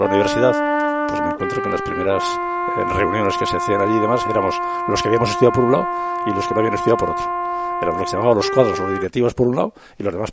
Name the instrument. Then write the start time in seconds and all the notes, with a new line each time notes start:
trombone
0.02 D4
1.39 G4
2.09 F4
8.40 G4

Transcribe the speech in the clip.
la universidad, pues me encuentro que en las primeras eh, reuniones que se hacían allí y demás éramos los que habíamos estudiado por un lado y los que no habían estudiado por otro. Éramos los que se llamaban los cuadros, los directivos por un lado y los demás